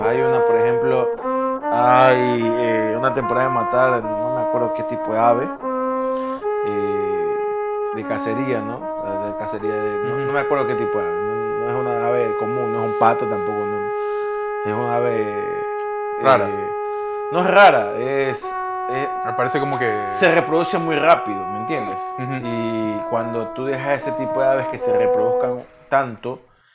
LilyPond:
\new Staff \with { instrumentName = "trombone" } { \time 4/4 \tempo 4 = 75 ais4. c'8 d'4 dis'4 | f'4 dis'4. cis'8 c'4 | gis'2 cis'4 dis'4 | gis'1~ |
gis'1~ | gis'2. fis'4~ | fis'1 | e'2 dis'4 b4 | }